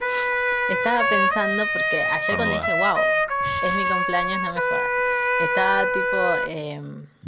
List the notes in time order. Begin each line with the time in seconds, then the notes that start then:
0.01 B4
0.98 C#5
1.30 D#5
2.61 E5
2.95 D#5
3.28 C#5
4.55 B4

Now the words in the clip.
estaba pensando, porque ayer cuando dije, wow, es mi cumpleaños, no me jodas. Estaba tipo, eh,